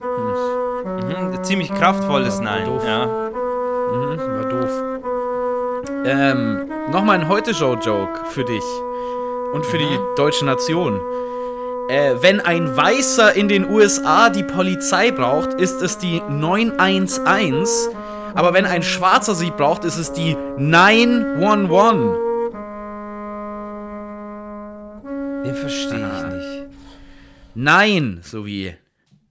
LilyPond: \new Staff \with { instrumentName = "bassoon" } { \time 4/4 \tempo 4 = 72 b4 fis4 g4 a4 | b4 c'4 b4 cis'4 | dis'4 e'4 b2~ | b2. c'4 |
cis'2 c'4 gis4 | cis'8 c'8 ais8 gis8 fis4 gis4 | cis4 cis'4 ais4 gis4~ | gis2 cis'2 | }